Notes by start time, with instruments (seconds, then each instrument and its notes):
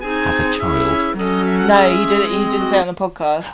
0.00 cello C4, clarinet D#4 G#4, oboe G#5
0.59 cello C#4, clarinet E4, oboe E5
1.14 cello F#3, clarinet C#4 A4, oboe D#5
1.45 oboe E5
1.58 oboe F#5
1.71 cello G#3, clarinet G#4, oboe E5
2.28 clarinet C4, oboe D#5
2.56 clarinet F#4